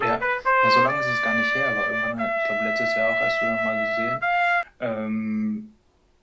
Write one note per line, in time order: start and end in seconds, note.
0.00 0.20 A4
0.20 0.42 B4
0.45 0.88 C5
0.88 2.17 D5
2.18 4.21 E5
4.21 4.63 F5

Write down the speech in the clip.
Ja, na, so lange ist es gar nicht her, aber irgendwann, ich glaube, letztes Jahr auch hast du noch mal gesehen. Ähm,